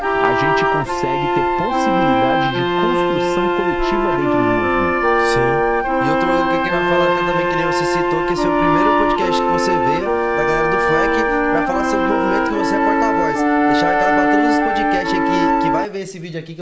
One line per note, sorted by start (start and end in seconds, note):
0.00 0.86 E4
0.00 0.83 G4
0.00 0.84 G4
0.00 0.85 A#5
0.85 1.68 F4
0.85 1.69 F4
0.85 4.18 C5
0.85 1.69 A5
1.69 2.54 C4
1.69 2.50 E4
1.69 2.52 G5
2.50 3.36 F3
2.50 5.84 F4
2.50 5.03 A5
3.36 3.78 F4
3.78 4.20 E4
4.20 4.60 D4
4.20 5.83 D5
4.60 5.01 C4
5.01 5.84 A#3
5.01 6.68 G5
5.83 6.68 C4
5.83 6.68 E4
5.83 8.33 C5
6.68 7.51 F3
6.68 10.85 F4
6.68 8.34 A5
7.55 8.35 F4
8.35 9.18 D4
8.35 9.18 D5
8.35 9.16 A#5
9.16 10.02 C4
9.16 10.01 A4
9.16 9.99 A5
10.01 11.64 A#3
10.01 11.67 D5
10.01 12.54 G5
10.87 11.27 E4
11.27 11.68 D4
11.64 12.48 C4
11.64 13.35 E4
11.64 12.09 C5
12.09 12.51 A#4
12.50 13.32 C#4
12.50 15.85 A4
12.50 13.35 A5
13.32 14.99 D4
13.32 15.01 D4
13.32 14.60 F#5
14.60 15.01 G5
15.01 15.84 C#4
15.01 15.85 E4
15.01 15.85 A5